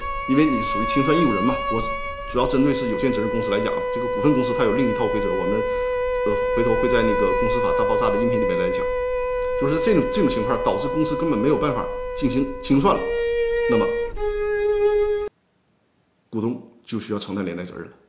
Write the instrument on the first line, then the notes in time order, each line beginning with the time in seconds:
viola
0.00 C#5
2.36 B4
12.94 A#4
14.16 G#4